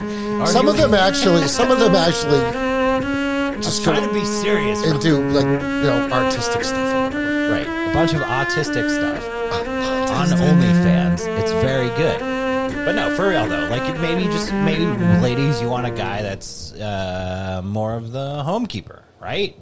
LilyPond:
\new Staff \with { instrumentName = "cello" } { \time 4/4 \tempo 4 = 118 gis2 cis'4 c'4 | ais4 c'4 cis'4 gis4~ | gis2 cis4 cis'4 | c'8 ais8 c'4 d'4 e'4 |
f'4 d'4 ais4 c'4 | f2 a4 ais4 | c'4 d'4 dis'8 d'8 c'8 ais8 | gis8 g8 gis8 f8 ais4 ais,4 | }